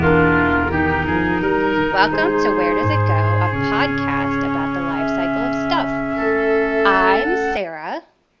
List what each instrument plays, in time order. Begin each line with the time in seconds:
0.00 tuba A#3, clarinet D4, oboe F4, flute A#4
0.69 tuba D#3, clarinet D#4, oboe G4
1.06 tuba F3, oboe G#4
1.41 tuba G3, oboe A#4
1.75 tuba D#3
2.11 tuba G#3, oboe G#4, flute C5
2.83 tuba G#2
3.51 tuba C#3, clarinet C#4, flute C#5
4.96 flute E5
6.16 tuba A3, oboe A4
7.23 flute F#5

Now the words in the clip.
Welcome to Where Does It Go, a podcast about the life cycle of stuff. I'm Sarah,